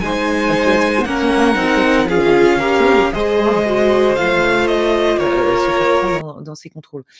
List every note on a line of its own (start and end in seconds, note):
0.00 1.04 G#3
0.00 1.05 D#4
0.00 1.07 C5
0.00 1.03 G#5
1.04 1.55 A#3
1.04 1.55 C#4
1.04 2.08 A#4
1.04 2.08 F#5
1.55 2.07 C4
1.55 2.06 D#4
2.08 3.12 C#4
2.08 2.60 F4
2.08 2.59 G#4
2.08 3.12 F5
2.59 3.12 G4
2.59 3.11 A#4
3.12 4.16 G#3
3.12 3.63 G#4
3.12 5.19 C5
3.12 4.15 D#5
3.65 4.16 F#4
4.15 5.16 A3
4.15 6.21 F4
4.15 4.67 F5
4.67 5.17 D#5
5.16 6.19 A#3
5.16 6.21 A#4
5.16 6.21 C#5